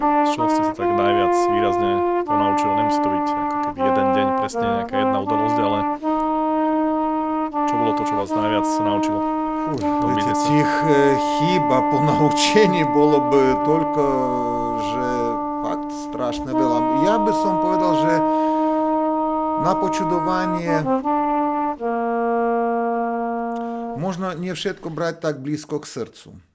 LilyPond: \new Staff \with { instrumentName = "saxophone" } { \time 4/4 \tempo 4 = 80 d'8 dis'8 f'2 d'4~ | d'4 c'4 ais8 c'8 d'4 | dis'2 d'4 dis'4~ | dis'4 d'2.~ |
d'1~ | d'2 dis'2~ | dis'2.~ dis'8 d'16 c'16 | d'4 ais2. | }